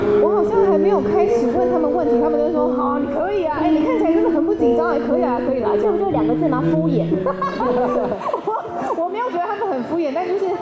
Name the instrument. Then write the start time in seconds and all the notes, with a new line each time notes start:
tuba
0.00 G#3
0.52 G3
1.03 G#3
1.27 A#3
1.54 B3
2.03 A#3
2.54 B3
3.04 C#4
3.56 D#4
4.06 E4
4.59 A#3
5.08 B3
5.59 G#3
6.11 D#3
6.60 E3
7.09 F#3
7.62 B3